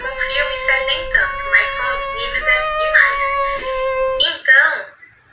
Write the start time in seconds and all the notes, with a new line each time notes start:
0.00 C5
1.20 C#5
2.40 D#5
2.98 C#5
3.61 C5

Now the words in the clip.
com filme série nem tanto, mas com os livros é demais. Então,